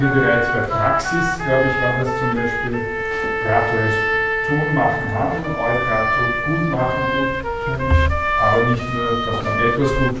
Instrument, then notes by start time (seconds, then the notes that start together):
oboe
0.00 F#4
0.69 E4
1.03 F#4
1.38 G#4
2.05 A4
2.35 G#4
2.71 A4
5.43 D5
6.77 C5
7.43 A#4
7.78 C5
8.09 D5
8.78 D#5
9.43 D5
9.81 C5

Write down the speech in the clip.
wir bereits bei Praxis, glaube ich, war das zum Beispiel. Prato heißt tun, machen, handeln, Euprato gut machen, gut tun, aber nicht nur, dass man etwas gut